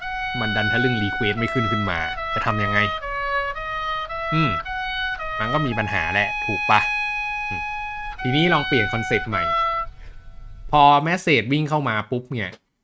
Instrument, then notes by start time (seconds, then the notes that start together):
oboe
0.00 F#5
1.36 E5
1.94 F#5
2.16 E5
2.46 D#5
3.00 C#5
3.54 D#5
4.08 E5
4.65 F#5
5.18 D#5
5.70 G#5
8.18 F#5
9.31 E5